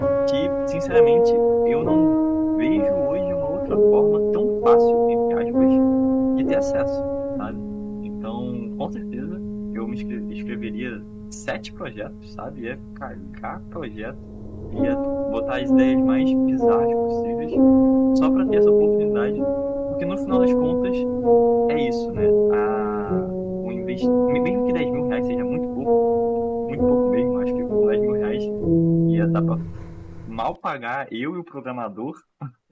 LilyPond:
\new Staff \with { instrumentName = "tuba" } { \time 4/4 \tempo 4 = 65 cis'4 ais4 dis'4 cis'4 | gis4 ais4 c'4 cis'4 | gis1~ | gis1 |
cis'4 c'4 ais4 c'4 | gis4 cis'4 b4 ais4 | gis4 fis4 b2 | ais4 b4 gis4 e4 | }